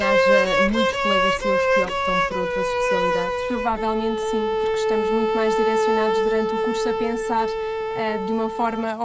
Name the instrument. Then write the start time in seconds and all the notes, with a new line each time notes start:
violin
0.00 C5
0.45 C#5
0.73 C5
0.92 C#5
1.40 C5
1.88 C#5
2.30 B4
3.75 A4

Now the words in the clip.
haja muitos colegas seus que optam por outras especialidades? Provavelmente sim, porque estamos muito mais direcionados durante o curso a pensar uh, de uma forma